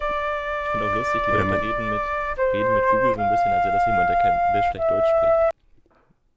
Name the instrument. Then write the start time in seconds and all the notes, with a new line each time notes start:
flute
0.00 D5
2.37 C5
3.16 F5
4.76 E5